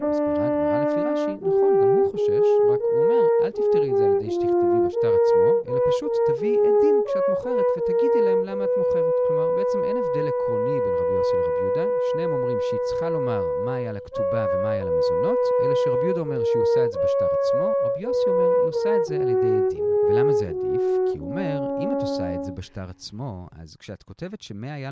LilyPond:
\new Staff \with { instrumentName = "horn" } { \time 4/4 \tempo 4 = 85 d'2 g'4 gis'4 | ais'4 gis'8 g'8 f'4 ais'4 | b'8 ais'8 gis'4 cis''8 b'8 ais'4 | b'1~ |
b'1 | cis''4 b'2 ais'4 | cis''4. b'4 ais'8 fis'4 | gis'4 fis'4 cis'2 | }